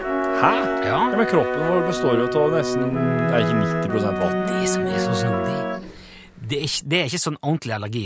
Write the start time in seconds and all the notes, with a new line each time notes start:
0.00 A#3 C#4 F#4 E5
0.99 B3 D#5
1.96 B2
2.91 E3 G#4 E5
3.87 F#3 F#4 D#5
4.84 A#3 C#5
5.32 E4